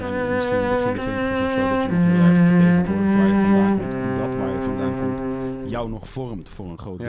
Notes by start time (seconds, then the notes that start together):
0.00 B3
0.97 C4
1.90 F3
2.86 G3
3.80 C3